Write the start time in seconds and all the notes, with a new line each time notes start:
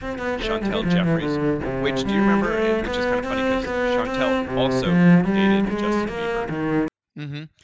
0.01 C4
0.18 B3
0.42 A3
0.61 G3
0.72 A3
0.84 F3
1.03 E3
1.20 D3
1.64 C3
2.04 G3
2.44 A3
2.85 B3
3.23 C4
3.65 B3
4.05 C4
4.46 C3
4.84 F3
5.24 G3
5.69 G#3
6.08 A#3
6.49 D#3